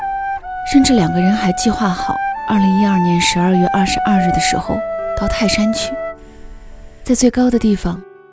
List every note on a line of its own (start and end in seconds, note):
0.00 0.38 G5
0.42 1.95 F#5
1.96 2.33 G5
2.33 3.49 A5
3.52 3.85 G5
3.85 4.62 F#5
4.63 6.17 E5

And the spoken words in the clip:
甚至两个人还计划好，二零一二年十二月二十二日的时候到泰山去，在最高的地方。